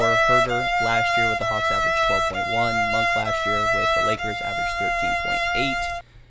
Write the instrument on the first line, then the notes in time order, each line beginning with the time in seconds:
violin
0.00 E5
0.49 F5
1.40 E5
2.33 F5
3.24 E5
4.18 F5